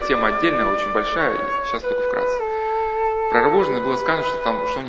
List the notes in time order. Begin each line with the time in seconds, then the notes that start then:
0.00 D5
1.17 C#5
1.82 B4
2.39 A4
3.58 B4